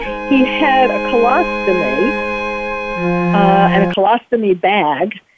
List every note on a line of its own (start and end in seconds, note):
0.00 2.96 G#3
0.00 2.96 D#4
0.00 3.94 C5
0.00 3.93 G#5
2.96 3.94 F3
2.96 3.94 F4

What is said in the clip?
He had a colostomy uh, and a colostomy bag